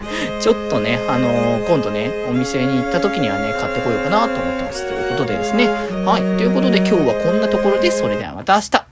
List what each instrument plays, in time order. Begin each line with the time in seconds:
0.00 cello G#3, viola G#4, violin C5 D#5
2.34 cello C#4, violin C#5 F5
3.53 cello C4
4.70 cello A#3, viola F#4, violin F#5
5.27 cello G#3, viola G#4, violin F5
5.89 cello F#3, viola A#4, violin D#5
7.05 cello G#3, viola G#4, violin C5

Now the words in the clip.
ちょっとね、あの、今度ね、お店に行った時にはね、買ってこようかなと思ってます。ということでですね。はい。ということで今日はこんなところで、それではまた明日。